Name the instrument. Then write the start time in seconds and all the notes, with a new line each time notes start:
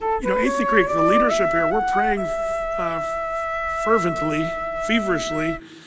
flute
0.00 A4
0.23 B4
0.44 C#5
0.87 D5
1.28 E5
1.71 F#5
2.16 E5